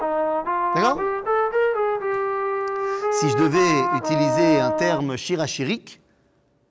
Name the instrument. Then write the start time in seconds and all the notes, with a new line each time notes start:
trombone
0.00 D#4
0.45 F4
0.97 G4
1.25 A4
1.51 A#4
1.74 G#4
2.00 G4
3.01 G#4
3.52 F4
4.02 D#4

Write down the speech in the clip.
D'accord? Si je devais utiliser un terme shirachirik,